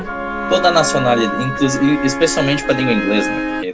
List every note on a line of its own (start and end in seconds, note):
0.00 1.56 C#3
0.00 1.55 G#3
0.00 1.60 F4
0.00 2.60 C#5
1.56 2.60 C#4
1.56 2.62 F4
1.56 3.63 G#4
2.60 3.63 C4
2.60 3.63 D#4
2.60 3.63 G#5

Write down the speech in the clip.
toda nacionalidade, inclusive, especialmente com a língua inglesa, né? Porque